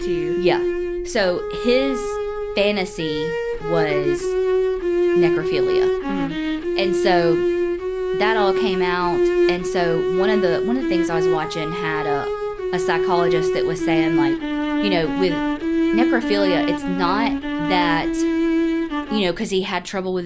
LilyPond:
\new Staff \with { instrumentName = "viola" } { \time 4/4 \tempo 4 = 100 f'2 gis'2~ | gis'4 ais'4 gis'8 fis'16 f'16 fis'4 | f'4 fis'4 cis'8 dis'8 f'4~ | f'4 fis'2 f'4 |
fis'2 e'8 fis'8 gis'4~ | gis'4 fis'2 e'4 | d'4 cis'8 d'8 e'4 d'4 | cis'4 d'4 e'4. d'16 cis'16 | }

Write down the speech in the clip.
too. Yeah. So his fantasy was necrophilia. Mm. And so that all came out and so one of the one of the things I was watching had a a psychologist that was saying like, you know, with necrophilia it's not that you know, because he had trouble with